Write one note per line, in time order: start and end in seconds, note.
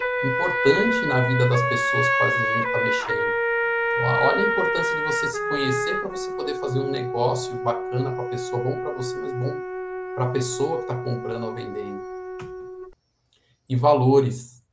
0.00 1.52 B4
1.52 2.64 C#5
2.64 3.02 B4
3.08 5.33 A#4
5.33 6.06 G#4
6.06 12.89 F#4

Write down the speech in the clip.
importante na vida das pessoas quais a gente está mexendo. Então, olha a importância de você se conhecer para você poder fazer um negócio bacana para a pessoa, bom para você, mas bom para a pessoa que está comprando ou vendendo. E valores.